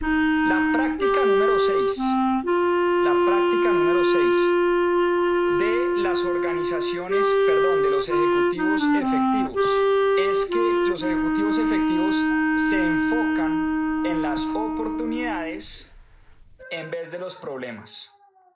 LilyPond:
\new Staff \with { instrumentName = "clarinet" } { \time 4/4 \tempo 4 = 123 dis'2 g'2 | c'4 f'2.~ | f'1~ | f'2~ f'8 g'4.~ |
g'8 f'4 dis'8 d'8 c'4 g'8~ | g'4. f'4 dis'4.~ | dis'1~ | dis'1 | }